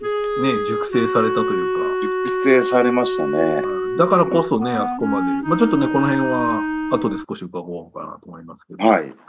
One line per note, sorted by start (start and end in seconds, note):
0.00 0.88 G#4
0.88 4.52 F#4
4.55 4.98 B3
4.98 5.41 C#4
5.41 7.23 D#4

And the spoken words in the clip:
ね、熟成されたというか、熟成されましたね。だからこそね、あそこまで、まあ、ちょっとね、この辺は後で少し伺おうかなと思いますけど、はい。